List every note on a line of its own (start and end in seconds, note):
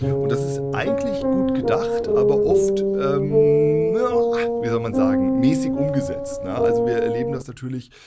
0.00 0.83 C#3
0.84 1.21 C#4
1.21 1.62 C4
1.64 2.05 A#3
2.06 2.47 G#3
2.48 3.30 G3
3.30 4.09 A3
4.09 4.92 A#3
4.93 5.73 C4
5.73 6.56 C#4
6.56 7.39 A#3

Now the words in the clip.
Und das ist eigentlich gut gedacht, aber oft, ähm, wie soll man sagen, mäßig umgesetzt. Ne? Also wir erleben das natürlich